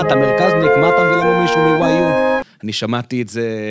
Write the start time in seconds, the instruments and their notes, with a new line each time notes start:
0.00 tuba G#3, trombone G#4, horn C5, trumpet D#5
0.61 tuba A3, trombone F4, trumpet F5
1.21 tuba A#3, horn A#4, trumpet G5
1.80 tuba C4, trombone D#4, horn C5, trumpet G#5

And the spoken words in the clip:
אתה מרכזניק, מה אתה מביא לנו מישהו מ-YU? אני שמעתי את זה